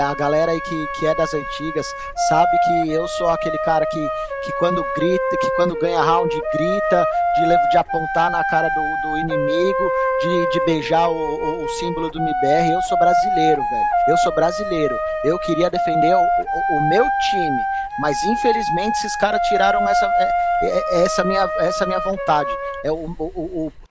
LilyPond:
\new Staff \with { instrumentName = "flute" } { \time 4/4 \tempo 4 = 84 cis''2. f''4 | dis''2 cis''4 c''4 | ais'4 dis''4 f''4 g''4~ | g''4 c''2 ais'4~ |
ais'4 fis''4 f''8 fis''8 gis''8 f''8 | dis''2 f''4 g''4~ | g''4 gis''2 f''4~ | f''4 dis''2 cis''4 | }